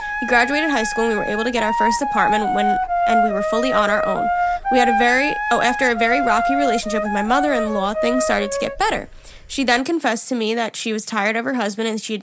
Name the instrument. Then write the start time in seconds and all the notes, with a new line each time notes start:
flute
0.00 G#5
1.55 A#5
1.99 G#5
2.42 F#5
2.87 F5
3.28 D#5
4.14 F5
4.63 G5
5.04 G#5
5.94 F5
6.82 D#5
7.04 G#5
7.26 F#5
7.48 D#5
7.66 C#5
7.92 D#5
8.36 C#5